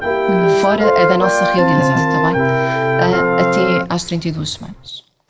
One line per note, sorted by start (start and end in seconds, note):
0.00 0.41 A#3
0.00 0.79 E4
0.00 0.80 G4
0.00 0.77 G5
0.41 0.79 G3
0.78 1.17 A3
0.78 2.36 F4
0.78 1.18 C5
0.78 1.17 F5
1.17 1.56 A#3
1.17 1.56 D5
1.17 1.57 G5
1.56 2.34 C4
1.56 1.94 C5
1.56 2.32 A5
1.96 2.72 A#4
2.32 3.07 C3
2.32 3.11 E4
2.32 3.09 G5
2.72 3.87 A4
3.07 3.84 F3
3.07 3.88 C4
3.07 3.88 F5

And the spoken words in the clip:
fora da nossa realidade, Exato. está bem? Ah, até às 32 semanas.